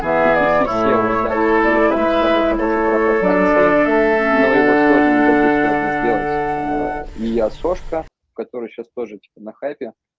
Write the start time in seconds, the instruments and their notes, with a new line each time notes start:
0.00 bassoon E3, clarinet B3, oboe G#4, flute E5
0.34 flute D5
0.64 bassoon A2, clarinet A3, oboe E4, flute C#5
1.27 bassoon A3, clarinet E4, oboe A4
1.63 flute D5
1.90 bassoon G#3, oboe B4, flute E5
2.57 bassoon A3, oboe A4, flute C#5
3.20 bassoon F#3, clarinet D4, flute D5
3.52 bassoon D3
3.85 bassoon A3, flute E5
4.16 clarinet C#4
4.48 bassoon D3, clarinet D4, flute F#5